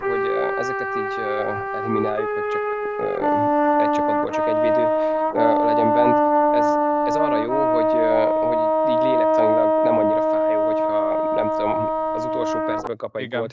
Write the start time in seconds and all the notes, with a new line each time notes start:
0.01 G4
2.14 G#4
3.20 D4
4.28 D#4
5.34 D4
7.47 D#4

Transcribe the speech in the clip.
hogy ezeket így elimináljuk, hogy csak egy csapatból csak egy védő legyen bent, ez, ez arra jó, hogy, hogy így lélektanilag nem annyira fájó, hogyha nem tudom, az utolsó percben kap egy gólt,